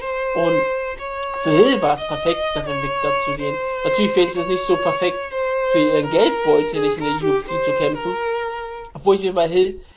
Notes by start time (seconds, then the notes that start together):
0.00 C5
0.98 C#5
1.97 D#5
2.66 C#5
3.38 C5
4.35 C#5
5.31 C5
6.03 A#4
6.74 G#4
7.00 A#4
7.21 G4
7.47 C5
7.94 A#4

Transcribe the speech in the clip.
Und für Hill war es perfekt, nach Invicta zu gehen. Natürlich ist es nicht so perfekt für ihren Geldbeutel, nicht in der UFC zu kämpfen. Obwohl ich mir bei Hill